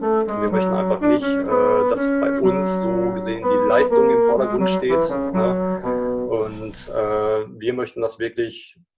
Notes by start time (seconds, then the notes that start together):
0.00 A3
0.27 G#3
0.50 F#3
1.00 D4
1.20 C#4
1.48 B3
1.94 C#4
2.42 F#3
3.41 B3
3.89 A#3
4.36 G#3
4.58 F#3
4.88 E3
5.08 C#3
5.32 F#3
5.82 B2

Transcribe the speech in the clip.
Wir möchten einfach nicht, äh, dass bei uns so gesehen die Leistung im Vordergrund steht. Ne? Und äh, wir möchten das wirklich